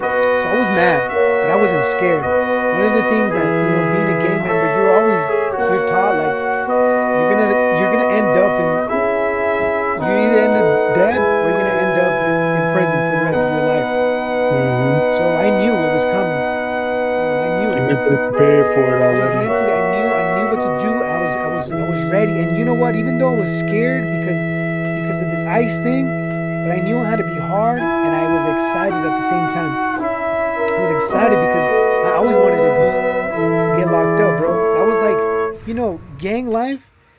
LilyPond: <<
  \new Staff \with { instrumentName = "trumpet" } { \time 4/4 \tempo 4 = 54 dis''4 e''4 dis''4 e''4~ | e''4 fis''4 dis''2 | e''4 fis''4 gis''2 | fis''1~ |
fis''8 dis''4 e''4 dis''4 e''8~ | e''1~ | e''4 gis''4 fis''4 e''4 | dis''4 e''4. d''8 cis''4 | }
  \new Staff \with { instrumentName = "horn" } { \time 4/4 b'4 cis''4 b'2 | cis''2 b'2 | gis'4 b'2.~ | b'1~ |
b'4. cis''4 b'4.~ | b'1~ | b'2.~ b'8 ais'8 | b'2 a'8 gis'8 a'4 | }
  \new Staff \with { instrumentName = "trombone" } { \time 4/4 fis'2. gis'4 | a'8. gis'16 fis'2. | e'4 dis'4 e'2 | dis'1~ |
dis'8 gis'4 fis'2 gis'8~ | gis'1~ | gis'4 e'4 fis'4 e'4 | fis'4 b4 e'2 | }
  \new Staff \with { instrumentName = "tuba" } { \time 4/4 b4 ais4 b4 e4 | a4 ais4 b2 | cis'4 b8 a8 gis8 fis8 e4 | b1~ |
b4. ais4 b4 e8~ | e1~ | e4 e'4 dis'4 cis'4 | b8 a8 gis8 fis8 e4 a4 | }
>>